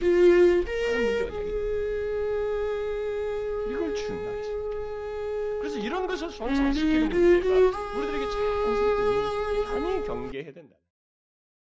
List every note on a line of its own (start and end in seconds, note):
0.01 0.66 F4
0.66 1.29 A#4
1.29 6.45 G#4
6.45 6.76 C#4
6.76 7.08 D#4
7.11 7.42 F4
7.42 7.72 F#4
7.72 10.30 G#4